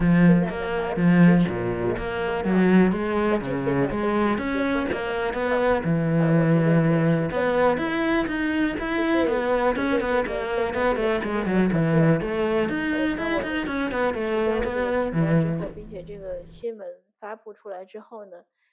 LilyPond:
\new Staff \with { instrumentName = "cello" } { \time 4/4 \tempo 4 = 123 f4 ais4 f4 ais,4 | ais4 fis4 gis4 cis4 | gis4 cis'4 ais4 b4 | e2. b4 |
e'4 dis'4 e'4 b4 | cis'8 b8 ais4 b8 a8 gis8 fis8 | e4 a4 dis'4 e'8 dis'8 | cis'8 b8 a4 b4 e4 | }